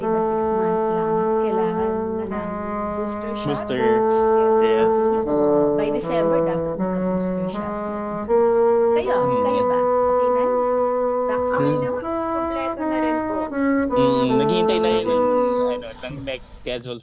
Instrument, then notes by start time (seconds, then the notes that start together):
bassoon
0.00 A3
2.29 G#3
3.76 A3
5.24 D3
6.01 E3
6.77 F#3
7.52 G#3
8.27 A#3
9.04 B3
12.01 E4
12.78 D#4
13.50 C#4
13.89 B3
14.27 A3
15.03 B3